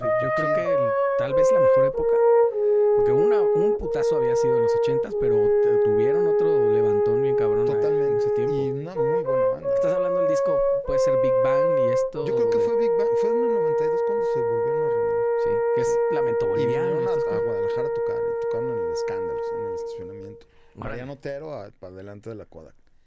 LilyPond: \new Staff \with { instrumentName = "horn" } { \time 4/4 \tempo 4 = 94 dis''4 cis''4 c''4 ais'4 | gis'2 ais'2 | gis'1~ | gis'2 ais'8 c''8 cis''4~ |
cis''4 c''2 ais'4~ | ais'1~ | ais'1~ | ais'1 | }